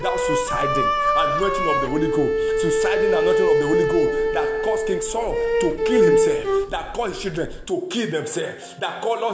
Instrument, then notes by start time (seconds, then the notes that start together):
viola
0.00 B4
0.46 D5
1.39 C#5
1.87 A4
5.29 A#4
5.77 A4
6.43 G4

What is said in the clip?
That suiciding, anointing of the Holy Ghost, suiciding, anointing of the Holy Ghost that caused King Saul to kill himself, that caused his children to kill themselves, that caused all